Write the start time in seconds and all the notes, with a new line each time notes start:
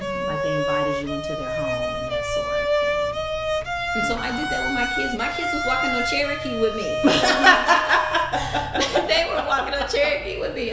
0.00 C#5
1.06 D#5
2.09 D5
3.12 D#5
3.64 F5
4.17 F#5
5.18 F5
6.23 D#5